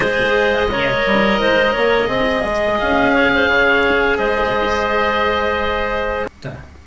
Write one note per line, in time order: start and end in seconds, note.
0.00 1.03 G#3
0.00 0.70 G#4
0.00 0.69 C5
0.00 2.78 D#5
0.71 2.07 A#4
0.71 1.40 C#5
1.06 1.40 G3
1.40 1.75 G#3
1.40 1.73 C5
1.73 2.08 A#3
1.73 2.07 C#5
2.07 2.43 C4
2.07 6.25 G#4
2.07 3.13 D#5
2.44 2.79 G#3
2.79 3.47 C#4
2.79 4.17 F5
3.13 3.30 C#5
3.34 3.48 C5
3.47 4.16 C#3
3.47 4.18 C#5
4.17 6.27 G#3
4.17 6.27 C5
4.17 6.27 D#5